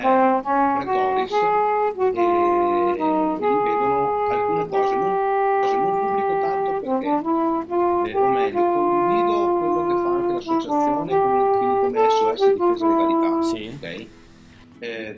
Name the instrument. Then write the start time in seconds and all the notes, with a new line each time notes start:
saxophone
0.02 C4
0.42 C#4
0.83 F#4
1.29 G#4
1.93 F#4
2.12 F4
2.96 D#4
3.39 G#4
4.68 G4
6.82 C4
7.02 D4
7.21 E4
7.66 F4
8.09 G4
8.49 F4
10.43 E4
10.65 D4
11.07 G4
11.92 A4
12.36 G4
12.55 F4
12.77 E4